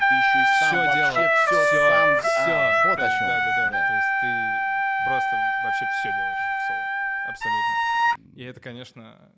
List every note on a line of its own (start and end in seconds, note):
0.00 0.73 G5
0.73 1.10 F#5
1.14 1.46 E5
1.46 2.20 D5
2.23 2.97 E5
2.97 3.71 F#5
3.71 7.40 G5
7.40 8.14 A#5